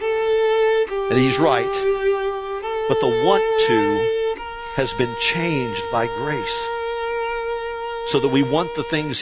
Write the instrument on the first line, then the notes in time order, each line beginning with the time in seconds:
violin
0.00 A4
0.89 G4
2.62 A4
4.37 A#4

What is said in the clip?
And he's right. But the want to has been changed by grace so that we want the things